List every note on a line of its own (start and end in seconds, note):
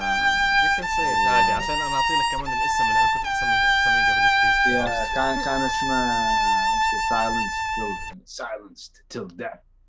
0.00 0.81 G5
0.82 1.59 A5
1.59 2.40 A#5
2.45 3.24 A5
3.24 4.86 G5
4.86 8.10 A5